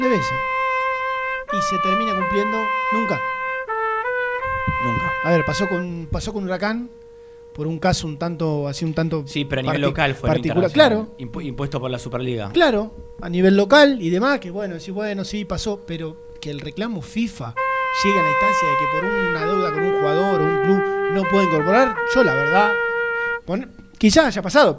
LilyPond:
\new Staff \with { instrumentName = "trumpet" } { \time 4/4 \tempo 4 = 82 c''2 d''4 c''4~ | c''4 a'8 b'8 c''2 | ais'1~ | ais'1~ |
ais'1~ | ais'1 | c''2 ais'8 gis'8 g'4~ | g'4 c''8 a'8 ais'2 | }